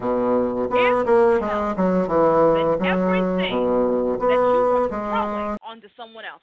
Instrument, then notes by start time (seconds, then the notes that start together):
bassoon
0.00 B2
0.70 B3
1.05 A#3
1.40 G#3
1.76 F#3
2.07 E3
2.78 F#3
3.48 B2
4.19 B3
4.90 G#3